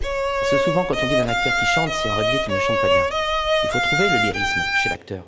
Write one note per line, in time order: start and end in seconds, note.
0.03 0.93 C#5
0.93 1.23 D#5
1.28 1.86 F5
1.86 2.48 D#5
2.49 3.10 C#5
3.10 3.70 D#5
3.70 4.32 F5
4.33 4.95 G5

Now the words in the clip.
Parce que souvent, quand on dit d'un acteur qui chante, c'est en réalité qu'il ne chante pas bien. Il faut trouver le lyrisme chez l'acteur.